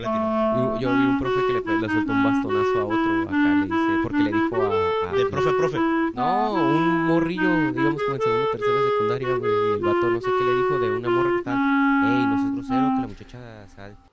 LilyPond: \new Staff \with { instrumentName = "clarinet" } { \time 4/4 \tempo 4 = 147 a2 cis'4 fis'4 | e'8 dis'8 cis'4 fis'4 e'4 | d'4 e'4 d'8 e'8 fis'16 g'16 a'8~ | a'8 g'8 fis'4 e'4 b4 |
e'2 dis'4 e'8 gis'8 | a'4 gis'4. fis'8 gis'4 | f'4 fis'2 f'4 | cis'2. c'4 | }